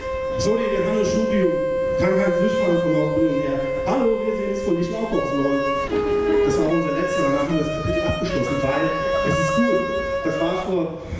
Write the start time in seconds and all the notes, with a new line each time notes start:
0.00 C5
5.12 C#5
5.89 G#4
6.69 C#5
7.50 D#5
8.28 C#5